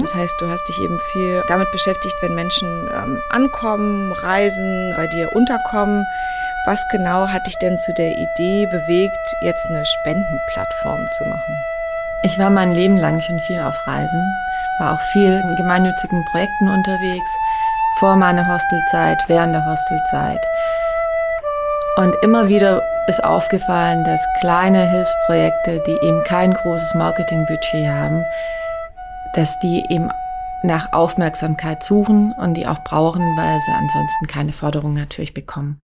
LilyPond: \new Staff \with { instrumentName = "flute" } { \time 4/4 \tempo 4 = 56 d''1 | e''4 fis''2 e''4~ | e''1~ | e''4 fis''2 gis''4 |
a''4 g''4 fis''4 e''4 | d''4 e''4 fis''4 e''4 | d''8 e''2~ e''8 fis''4~ | fis''2. a''4 | }